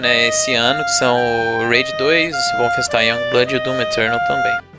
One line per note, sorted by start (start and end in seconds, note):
0.01 0.58 D#5
0.58 1.14 F5
1.14 1.71 G5
1.71 2.29 D#5
2.31 2.88 F5
2.88 3.45 D5
3.45 4.03 D#5
4.04 4.60 F5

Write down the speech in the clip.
né, esse ano, que são o Raid 2, o Wolfenstein Youngblood e o Doom Eternal também.